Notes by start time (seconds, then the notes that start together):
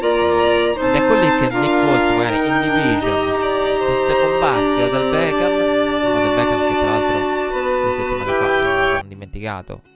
0.00 A#3 F4 D5 A#5
0.75 C4 D#4 C5 A5
1.50 D4 F4 A#4 F5
2.27 D#4 G5
2.65 D4
2.99 G4 D#5 A#5
3.41 D5
3.79 C5
4.52 D4 D5
4.90 C4
5.25 D4 A5
6.02 F#4
7.51 B3 B4
8.24 E4 G4 G5
8.64 C#5